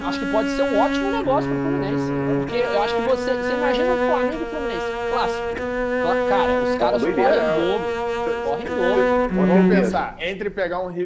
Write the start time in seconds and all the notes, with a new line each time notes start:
0.00 C#4
1.25 C#3
2.48 A#3
3.10 B3
4.32 A#3
5.58 B3
6.80 A#3
8.67 B3
9.30 F#3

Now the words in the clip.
acho que pode ser um ótimo negócio para o Fluminense. Melhor porque coisa. eu acho que você. Você imagina um Flamengo e Fluminense, clássico. Cla- cara, os caras doideira, correm é, em dobro. Cê- Correm em dobro. cê- vamos certeza. pensar, entre pegar um.